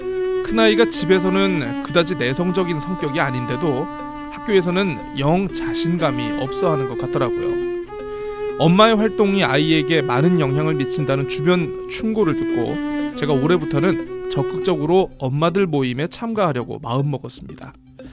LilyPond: \new Staff \with { instrumentName = "viola" } { \time 4/4 \tempo 4 = 128 fis'4 e'4 d'4. cis'8 | d'1~ | d'2.~ d'8. e'16~ | e'8. d'4 g'4 f'4~ f'16~ |
f'8. gis'2 fis'4~ fis'16~ | fis'1~ | fis'2 e'4 d'4 | b4 e'4 fis'2 | }